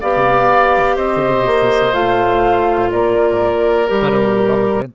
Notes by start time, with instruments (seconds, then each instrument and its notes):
0.00 bassoon B3, clarinet G4, oboe D5, flute F5
0.96 bassoon C4, oboe C5, flute D#5
1.46 bassoon A#3
1.92 bassoon A3, clarinet F4, flute F5
2.91 bassoon A#3, oboe A#4, flute D5
3.87 bassoon G3, clarinet G4, flute A#4